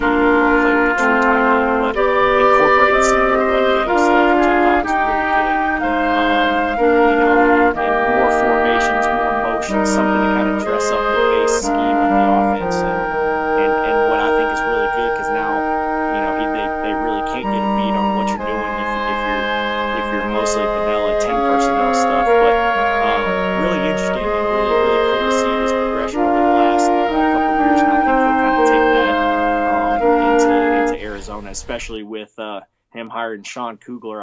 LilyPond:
<<
  \new Staff \with { instrumentName = "flute" } { \time 4/4 \tempo 4 = 62 ais'4 c''4 d''4 dis''4 | f''4 g''4 f''2 | dis''1 | f''4 g''2.~ |
g''2 ais''4 gis''4~ | gis''4 dis''4 f''2 | dis''2. f''4 | g''2 f''2 | }
  \new Staff \with { instrumentName = "oboe" } { \time 4/4 f'2 d''4. c''8 | ais'8 gis'8 g'4 c''4 ais'8 f'8 | g'2 ais'4 c''4 | ais'1~ |
ais'2. c''4~ | c''2 cis''2~ | cis''4 c''2 ais'4~ | ais'4 c''2 ais'8 gis'8 | }
  \new Staff \with { instrumentName = "clarinet" } { \time 4/4 d'4 c'4 g'2 | f'4 dis'2 d'4 | ais2 dis'4 gis'4 | d'4 dis'2.~ |
dis'1~ | dis'4 gis'2 ais'4~ | ais'4 gis'2 f'4 | dis'2. d'4 | }
  \new Staff \with { instrumentName = "bassoon" } { \time 4/4 ais4 a4 b4 c'4 | d'4 dis'4 gis4 ais4 | dis2 g4 gis8 ais8 | gis8 g8 f8 dis2~ dis8 |
dis'2 g4 gis4~ | gis2 cis'8 c'8 ais8 gis8 | fis4 gis8 ais8 c'4 d'4 | dis'8 d'8 c'8 ais8 gis4 ais4 | }
>>